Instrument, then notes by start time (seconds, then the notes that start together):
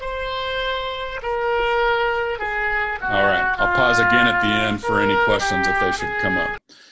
oboe
0.00 C5
1.22 A#4
2.39 G#4
3.01 F#4
3.57 F4
4.82 A#4
5.39 G4
5.98 G#4